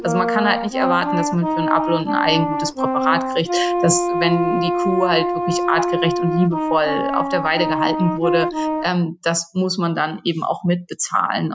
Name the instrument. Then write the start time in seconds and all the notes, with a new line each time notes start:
saxophone
0.00 A#3
0.70 C4
1.01 D4
1.38 D#4
2.02 D4
2.73 C4
3.43 F4
6.49 D#4
6.80 C#4
7.51 D#4
8.18 F4
8.50 D#4